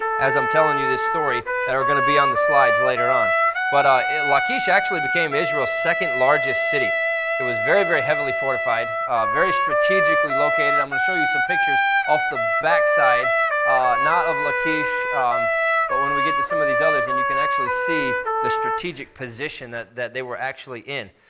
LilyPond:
\new Staff \with { instrumentName = "trumpet" } { \time 4/4 \tempo 4 = 102 a'2~ a'8 b'8 cis''4 | d''4 e''4 fis''2~ | fis''4 e''2.~ | e''2.~ e''8 cis''8~ |
cis''8 d''4 e''4 fis''4 g''8~ | g''8 fis''8 e''8 d''4 e''8 d''8 cis''8 | b'2 e''4 cis''4 | d''4 cis''4 b'4 a'4 | }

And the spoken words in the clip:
as I'm telling you this story that are going to be on the slides later on. But uh, Lachish actually became Israel's second largest city. It was very, very heavily fortified, uh, very strategically located. I'm going to show you some pictures off the backside, uh, not of Lachish, um, but when we get to some of these others, and you can actually see the strategic position that, that they were actually in.